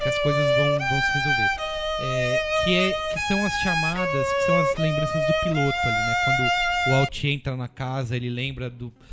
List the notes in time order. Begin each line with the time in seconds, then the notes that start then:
0.00 D5
0.79 G5
1.58 D#5
3.15 G#5
3.96 C#5
4.76 D#5
5.54 F5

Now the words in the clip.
Que as coisas vão, vão se resolver. É, que, é, que são as chamadas, que são as lembranças do piloto ali, né? Quando o Alt entra na casa, ele lembra do,